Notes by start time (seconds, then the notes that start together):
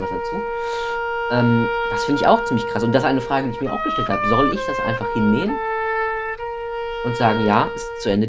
0.00 A#4
3.65 D#5
4.10 D5
4.55 C5
5.00 A#4
5.46 A4
6.38 A#4